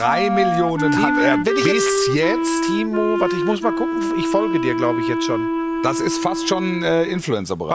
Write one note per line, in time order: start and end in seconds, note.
0.00 0.73 A#3
0.74 1.45 D4
1.45 2.18 G4
2.18 2.89 E4
2.89 3.58 F4
3.58 7.20 E4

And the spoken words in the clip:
Drei Millionen hat Timo, er wenn ich bis jetzt. Timo, warte, ich muss mal gucken. Ich folge dir, glaube ich, jetzt schon. Das ist fast schon äh, Influencer-Bereich.